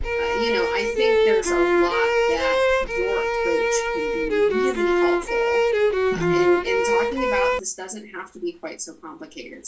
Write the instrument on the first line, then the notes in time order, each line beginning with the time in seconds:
violin
0.03 A#4
0.95 A4
1.44 F4
1.89 A#4
2.38 C5
2.86 A#4
4.29 G#4
4.50 F#4
4.75 F4
5.26 A#4
5.72 G#4
5.93 F#4
6.19 F4
6.64 A#4
7.16 B4